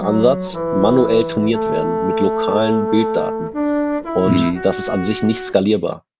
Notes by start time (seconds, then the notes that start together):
0.00 F#3
0.53 E3
1.52 A3
3.52 D4
4.03 E4
4.53 F#4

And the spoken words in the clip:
Ansatz manuell trainiert werden mit lokalen Bilddaten. Und mhm. das ist an sich nicht skalierbar.